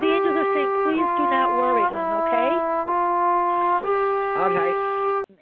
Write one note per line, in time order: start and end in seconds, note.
0.00 0.95 G4
0.96 1.91 F4
1.92 2.86 E4
2.86 3.81 F4
3.83 5.24 G4